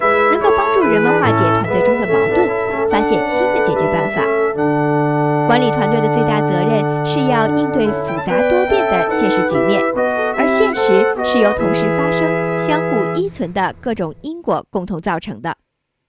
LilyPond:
<<
  \new Staff \with { instrumentName = "trumpet" } { \time 4/4 \tempo 4 = 145 e''4 cis''4 b'4 a'4 | e''2. fis''4~ | fis''4 e''2 fis''4~ | fis''1~ |
fis''2.~ fis''8 g''16 a''16 | g''2 fis''4 e''4 | dis''4 e''4 fis''4 dis''4 | e''1 | }
  \new Staff \with { instrumentName = "horn" } { \time 4/4 b'4 a'4 gis'4 e'4 | b'4 a'2. | b'2 a'2~ | a'1~ |
a'1 | d''4 e''4 b'2~ | b'8 a'8 g'4 c''4 b'4~ | b'1 | }
  \new Staff \with { instrumentName = "trombone" } { \time 4/4 e'2~ e'8 d'8 cis'4 | b4 cis'8 d'8 e'8 cis'8 d'4~ | d'2 cis'4 d'4~ | d'1~ |
d'2. e'4 | b'4 a'2 g'4 | fis'4 e'4 a'4 fis'4 | gis'1 | }
  \new Staff \with { instrumentName = "tuba" } { \time 4/4 gis4 a4 e4 a,4 | gis4 a8 b8 cis'8 a8 d'8 cis'8 | b8 a8 g4 a4 d4~ | d1~ |
d2 d'4 cis'4 | b4 cis'4 dis'4 e'4 | b4 c'4 a4 b4 | e1 | }
>>